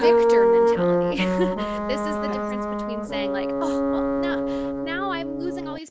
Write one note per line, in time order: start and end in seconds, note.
0.00 0.76 A#3
0.76 1.14 F3
1.17 1.55 F#3
1.55 3.08 G#3
3.08 5.77 C#3